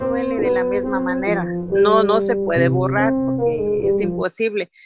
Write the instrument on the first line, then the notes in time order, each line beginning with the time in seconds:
tuba
0.00 C4
0.43 B3
0.84 C4
1.26 F3
1.70 G3
2.55 C3
2.97 C4
3.38 A#3
3.57 G#3
3.82 G3
4.02 F3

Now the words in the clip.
duele de la misma manera. No, no se puede borrar porque es imposible,